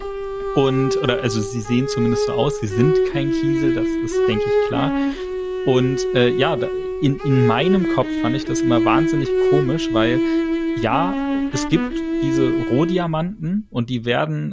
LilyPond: \new Staff \with { instrumentName = "viola" } { \time 4/4 \tempo 4 = 146 g'1 | gis'2~ gis'8 fis'4 e'8~ | e'2 fis'8 gis'4 cis'8~ | cis'8 fis'2.~ fis'8~ |
fis'4. gis'4 fis'8 e'8 dis'8~ | dis'8 e'2 fis'4 e'8~ | e'2~ e'8 cis'4. | d'8 b8 e'2. | }